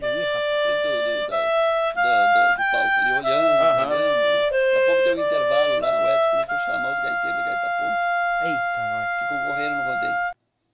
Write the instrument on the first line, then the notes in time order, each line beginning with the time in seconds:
clarinet
0.01 D5
1.30 E5
1.95 F5
2.57 G5
3.23 E5
3.88 D5
4.51 C5
5.16 D5
5.81 E5
6.47 F5